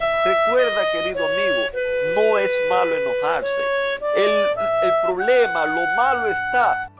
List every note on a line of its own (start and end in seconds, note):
0.00 0.57 E5
0.57 1.14 D#5
1.14 1.71 C#5
1.73 3.41 B4
3.41 3.98 C#5
4.00 4.55 D5
4.55 5.12 E5
5.17 6.88 F#5